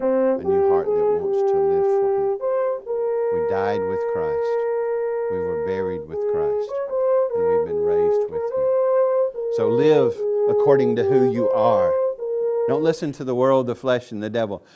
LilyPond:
\new Staff \with { instrumentName = "horn" } { \time 4/4 \tempo 4 = 148 c'4 g'4 gis'4 g'4~ | g'2 c''4 ais'4~ | ais'1~ | ais'2. gis'4~ |
gis'8 cis''8 c''4 ais'4 gis'4~ | gis'8 ais'8 c''2 ais'4~ | ais'4 gis'2 g'4 | c''2 ais'2 | }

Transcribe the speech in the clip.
a new heart that wants to live for Him. We died with Christ, we were buried with Christ, and we've been raised with Him. So live according to who you are. Don't listen to the world, the flesh, and the devil.